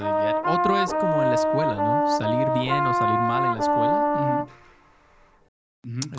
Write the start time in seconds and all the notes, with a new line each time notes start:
0.00 D#4
0.43 F4
0.89 D#4
1.76 D4
2.21 D#4
2.68 F4
3.57 D4